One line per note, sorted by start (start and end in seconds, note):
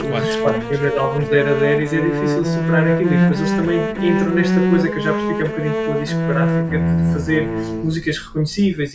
0.00 0.61 A3
0.61 1.21 A#3
1.21 1.82 A3
1.82 2.42 D3
2.42 3.02 E3
3.02 3.33 F3
3.34 3.64 G3
3.65 3.95 A3
3.97 4.28 G3
4.28 4.85 F#3
4.85 5.45 G#3
5.46 6.07 A3
6.08 6.68 E3
6.68 7.26 E2
7.26 7.87 A2